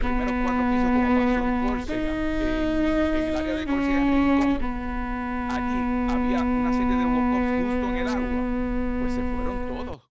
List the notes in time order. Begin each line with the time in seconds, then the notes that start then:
0.02 B3
1.88 D#4
3.66 C#4
4.60 B3